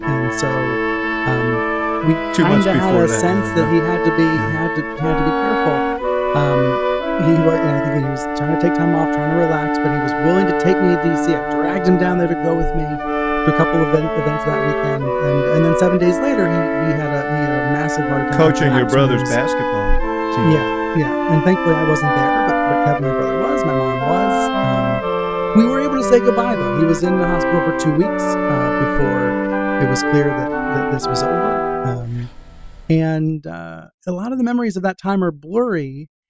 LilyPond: <<
  \new Staff \with { instrumentName = "flute" } { \time 4/4 \tempo 4 = 60 cis''4. d''8 e''4 cis''4~ | cis''4 fis''4 d''4 e''4 | fis''1~ | fis''2 e''4 d''4 |
e''4 fis''2 gis''4 | a''2 g''8 f''8 e''4 | f''8 e''8 d''2 c''4 | d''4 b'4 a'4 g'4 | }
  \new Staff \with { instrumentName = "oboe" } { \time 4/4 a'2 b'4 a'4~ | a'4 cis''4 b'4. a'8~ | a'1~ | a'4 d''4 cis''4 b'4 |
a'2. b'4 | c''4 d''2 c''4~ | c''2 b'4 g'4 | a'4. g'4 fis'8 e'4 | }
  \new Staff \with { instrumentName = "clarinet" } { \time 4/4 e'1~ | e'4 cis'4 fis'4 e'4 | d'1~ | d'4 a'4. g'8 fis'4 |
e'4 d'2. | e'4 f'8 e'8 d'4 g'4 | c'4 a'4 g'8 f'8 e'4 | d'2~ d'8 c'8 b4 | }
  \new Staff \with { instrumentName = "bassoon" } { \time 4/4 a,4 a4 gis4 a4~ | a4 ais4 b4 cis'4 | d'2 d2~ | d4 d'4 a4 b4 |
cis'4 d'4 c'4 b4 | a4 d'8 c'8 b4 c'4 | a8 g8 f4 g4 c4 | fis4 g4 d4 e4 | }
>>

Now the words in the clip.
And so um, we kind of had a that, sense yeah, that yeah. he had to be, Yeah. he had to, he had to be careful. Um, he was, yeah, I think he was trying to take time off, trying to relax, but he was willing to take me to DC. I dragged him down there to go with me to a couple of event, events that weekend, and and then seven days later, he he had a he had a massive heart attack. coaching your collapsed when he brother's was- basketball team. Yeah, yeah, and thankfully I wasn't there, but but Kevin, my brother, was. My mom was. Um, we were able to say goodbye though. He was in the hospital for two weeks uh, before it was clear that that this was over. Um, and uh, a lot of the memories of that time are blurry,